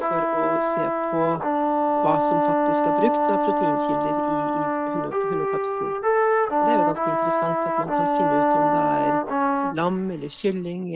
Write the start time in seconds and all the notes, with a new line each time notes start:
0.00 E4
1.43 D4
5.11 G4
6.02 A4
6.49 D4
6.94 E4
7.87 D4
9.29 C#4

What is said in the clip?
for å se på hva som faktisk er brukt av proteinkilder i, i hund- og kattefôr. Og det er jo ganske interessant at man kan finne ut om det er lam eller kylling